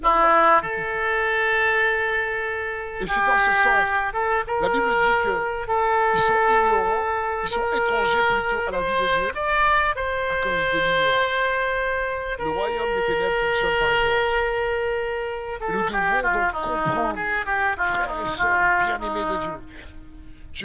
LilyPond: \new Staff \with { instrumentName = "oboe" } { \time 4/4 \tempo 4 = 98 e'4 a'2.~ | a'4 g'4.~ g'16 a'8 ais'8.~ | ais'4~ ais'16 a'2~ a'8.~ | a'16 ais'2 c''4 d''8.~ |
d''16 c''2.~ c''8.~ | c''16 ais'2.~ ais'8.~ | ais'4. a'8 g'8 f'8 dis'4 | gis'8 g'8 f'8 dis'8 f'4 dis'4 | }